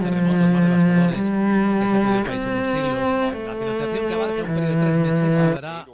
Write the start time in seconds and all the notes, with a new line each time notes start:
0.00 F3
1.14 G3
2.27 C4
3.32 A3
4.46 E3